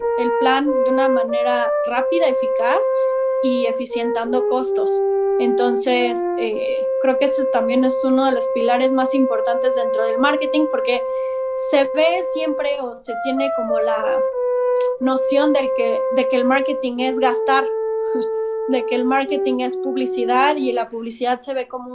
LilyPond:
\new Staff \with { instrumentName = "horn" } { \time 4/4 \tempo 4 = 92 ais'4 c''4 d''4 c''4~ | c''2 ais'8 gis'8 g'4~ | g'4 f'4 c''2~ | c''1~ |
c''1 | f''8 e''8 d''8 c''8 b'4 c''4~ | c''2 a'2~ | a'4. g'8 fis'2 | }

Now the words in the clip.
el plan de una manera rápida, eficaz y eficientando costos. Entonces, eh, creo que eso también es uno de los pilares más importantes dentro del marketing porque se ve siempre o se tiene como la noción del que, de que el marketing es gastar, de que el marketing es publicidad y la publicidad se ve como